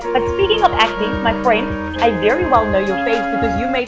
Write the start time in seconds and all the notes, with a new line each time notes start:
0.00 A#3 F4 A#4 C#5
0.51 G#3
0.95 G3 D#4
1.93 G#3 G#4 C5
2.87 C#3 C#4 F5